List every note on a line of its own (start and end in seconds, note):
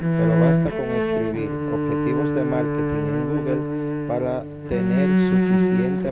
0.00 0.67 E3
0.70 1.34 A3
1.34 4.71 D3
4.71 6.06 F#3